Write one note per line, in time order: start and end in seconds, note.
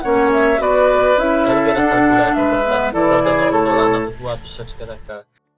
0.00 0.59 A#3
0.00 0.57 C#4
0.00 0.61 C#5
0.00 0.29 F#5
0.32 0.61 E5
0.57 1.17 B3
0.57 1.15 F#4
0.57 1.48 B4
0.57 1.18 D5
1.17 1.75 C#4
1.17 1.75 E4
1.17 1.75 E5
1.48 2.35 A4
1.75 2.34 D4
1.75 2.63 D4
1.75 2.33 F#5
2.33 2.93 G#3
2.33 2.93 B4
2.33 2.92 E5
2.64 2.92 B3
2.92 3.51 E3
2.92 4.08 E4
2.92 3.22 A4
2.92 3.50 D5
3.23 3.51 G#4
3.50 4.10 A3
3.50 4.10 A4
3.50 4.09 C#5